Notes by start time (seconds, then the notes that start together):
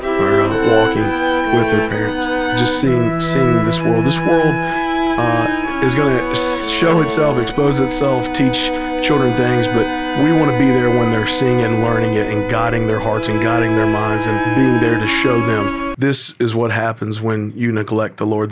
0.00 C4 E4 G4 E5
0.50 A4 F#5
0.96 B3 B4 G5
1.44 A3
1.90 B3 D#4 F#5
2.84 E3 E4 E5
3.79 G#5
4.71 E4
5.18 D#4
5.64 C#4 C#5
6.12 B3
6.57 A3 F#5
7.51 B3 D#4 B4
13.14 E4 G#5
14.10 D#4
15.02 C#4 C#5